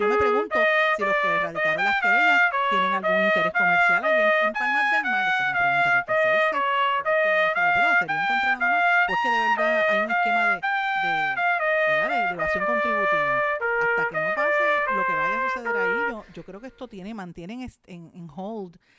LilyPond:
\new Staff \with { instrumentName = "trumpet" } { \time 4/4 \tempo 4 = 119 gis'4 dis''4 d''4 dis''8 g''8 | f''4 cis''4 dis''4 f''4 | dis''4 gis''4 fis''4 f''4 | dis''4 cis''4 dis''4 f''4 |
g''4 f''4 ais''4 dis''4 | f''4 g''4. f''8 dis''4 | f''8 dis''8 d''2 ais'4 | dis''8 d''4 c''4. ais'4 | }